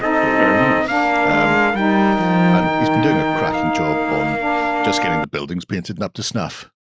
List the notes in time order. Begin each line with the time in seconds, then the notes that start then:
0.00 C4 D#4 A4 D#5
0.85 A#3 D4 A#4 F5
1.30 G#3
1.73 G3 D#4 G5
2.18 F3
2.65 D#3
3.51 A#3 F5
4.38 D4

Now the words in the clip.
of cool. Very nice. Um, and he's been doing a cracking job on just getting the buildings painted and up to snuff,